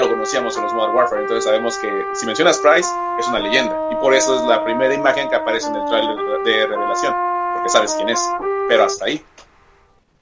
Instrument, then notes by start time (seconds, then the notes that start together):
trombone
0.00 G4
0.55 F4
1.15 G4
2.81 F4
3.39 D#4
5.60 D4
6.16 G4
6.74 F4
7.86 D#4
8.12 F4
8.41 G4